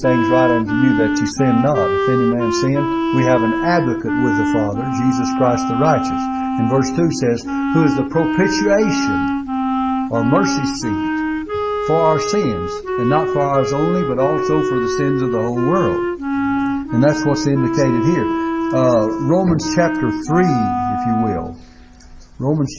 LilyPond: \new Staff \with { instrumentName = "clarinet" } { \time 4/4 \tempo 4 = 89 e'4 d'4 c'8 g'4 f'8 | e'2 d'4 c'4~ | c'2. cis'4 | dis'4 cis'4 c'4 cis'4 |
dis'4 gis'2 fis'4 | gis'4 fis'2 f'4 | cis'4 dis'4 e'2~ | e'4 dis'4 b2 | }